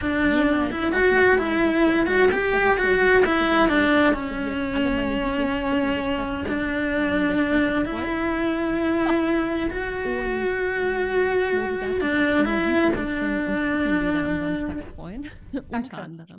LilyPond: \new Staff \with { instrumentName = "cello" } { \time 4/4 \tempo 4 = 130 d'4. e'8 fis'4 e'4~ | e'8 fis'8 g'4 fis'4 e'4 | d'4 cis'2.~ | cis'2 d'2~ |
d'4 e'2.~ | e'4 fis'2.~ | fis'2 d'4 e'4 | d'1 | }